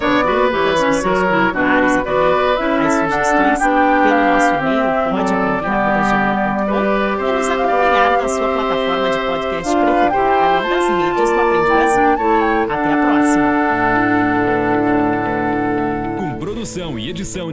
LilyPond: <<
  \new Staff \with { instrumentName = "flute" } { \time 4/4 \tempo 4 = 117 d''4 cis''2 b'4 | d''4 e''4 fis''4 g''4 | f''4 e''4 d''2~ | d''2 e''8. f''4~ f''16 |
e''2~ e''8. f''4 g''16~ | g''8. a''2 g''4 a''16~ | a''16 g''8 fis''2.~ fis''16~ | fis''1 | }
  \new Staff \with { instrumentName = "oboe" } { \time 4/4 cis''8 b'4. ais'4 fis'4 | b'4. a'4. g'4~ | g'2 a'4 g'4~ | g'4 b'4 c''4 d''4 |
c''2.~ c''16 b'8 c''16~ | c''4.~ c''16 d''2 cis''16~ | cis''8. a'2.~ a'16~ | a'1 | }
  \new Staff \with { instrumentName = "clarinet" } { \time 4/4 d'8 fis'8 g'8 cis'8 fis'8 e'8 d'4 | fis'4 e'4 d'8 cis'8 d'4~ | d'4 c'2 b4~ | b4 g'2.~ |
g'2~ g'8. f'4 g'16~ | g'8. f'2 e'8 d'8 e'16~ | e'8. d'2.~ d'16~ | d'1 | }
  \new Staff \with { instrumentName = "bassoon" } { \time 4/4 b4 e4 fis4 b,4 | b4 cis'4 d'4 b4~ | b4 c'4 fis4 g4~ | g2 c'4 b4 |
c'2~ c'8. d'4 e'16~ | e'8. f'4 ais2 a16~ | a8. d'2.~ d'16 | d1 | }
>>